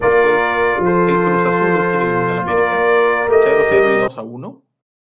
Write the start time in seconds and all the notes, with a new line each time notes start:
0.00 A#3 F4 A#4 D5
0.78 F3 A4
0.85 C5
2.46 A#3 A#4 D5
3.27 A3 G4 D#5
3.70 G3